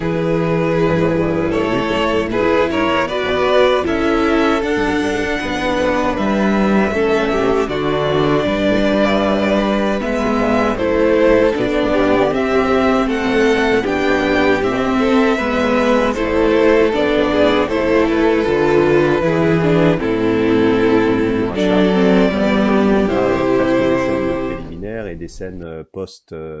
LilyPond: <<
  \new Staff \with { instrumentName = "violin" } { \time 4/4 \tempo 4 = 78 b'2 cis''4 b'8 cis''8 | d''4 e''4 fis''2 | e''2 d''2~ | d''4 e''4 c''4 d''4 |
e''4 fis''4 g''4 e''4~ | e''4 c''4 d''4 c''8 b'8~ | b'2 a'2 | d''2 c''2 | }
  \new Staff \with { instrumentName = "violin" } { \time 4/4 gis'2 a'4 gis'8 ais'8 | b'4 a'2 b'4~ | b'4 a'8 g'8 fis'4 b'4~ | b'2 a'4. g'8~ |
g'4 a'4 g'4. a'8 | b'4 a'4. gis'8 a'4~ | a'4 gis'4 e'2 | a'4 g'2. | }
  \new Staff \with { instrumentName = "viola" } { \time 4/4 e'1 | fis'4 e'4 d'2~ | d'4 cis'4 d'2~ | d'4 b4 e'4 d'4 |
c'2 d'4 c'4 | b4 e'4 d'4 e'4 | f'4 e'8 d'8 c'2 | d'8 c'8 b4 e'2 | }
  \new Staff \with { instrumentName = "cello" } { \time 4/4 e2 a4 e'4 | b4 cis'4 d'4 b4 | g4 a4 d4 g4~ | g4 gis4 a4 b4 |
c'4 a4 b4 c'4 | gis4 a4 b4 a4 | d4 e4 a,2 | fis4 g4 c2 | }
>>